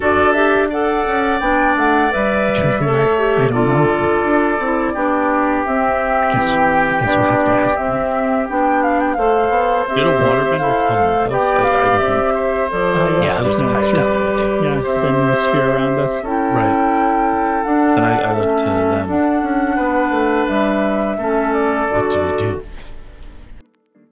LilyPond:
<<
  \new Staff \with { instrumentName = "flute" } { \time 4/4 \tempo 4 = 85 d''8 e''8 fis''4 g''8 fis''8 e''4~ | e''4 d''2. | e''4 g''4 d''4 e''4 | g''8 f''16 g''16 f''4 e''4 f''4 |
g''8 f''8 e''4 d''2~ | d''4 e''2 g''4~ | g''4 fis''4 e''4 fis''4~ | fis''4 e''4. d''4. | }
  \new Staff \with { instrumentName = "oboe" } { \time 4/4 a'4 d''2. | cis''4 a'2 g'4~ | g'1~ | g'4 c''2. |
d''4. c''4. b'4~ | b'4 c''2 a'4~ | a'1 | b'2 a'2 | }
  \new Staff \with { instrumentName = "clarinet" } { \time 4/4 fis'8 g'8 a'4 d'4 b'4 | a'8 g'8 f'4. e'8 d'4 | c'2 d'4 c'4 | d'4 a'4 g'4 a'4 |
g'2 a'4 g'4~ | g'2. e'4~ | e'4 d'4 cis'4 d'4~ | d'2 cis'4 fis'4 | }
  \new Staff \with { instrumentName = "bassoon" } { \time 4/4 d'4. cis'8 b8 a8 g4 | a4 d4 d'8 c'8 b4 | c'4 e4 b4 c'4 | b4 a8 b8 c'4 e'8 a8 |
b4 c'4 f4 g4~ | g4 c'2 cis'4~ | cis'4 d'4 a4 d'8 cis'8 | b8 a8 g4 a4 d4 | }
>>